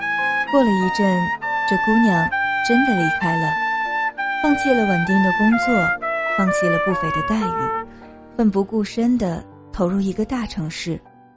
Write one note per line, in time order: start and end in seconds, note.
0.00 0.46 G#5
0.47 1.39 A#5
1.41 2.31 A5
2.31 3.20 G5
3.20 4.12 A5
4.17 5.08 G5
5.08 5.51 A5
5.51 5.97 F5
6.01 6.46 E5
6.46 6.91 D5
6.91 7.37 C#5
7.40 7.87 A4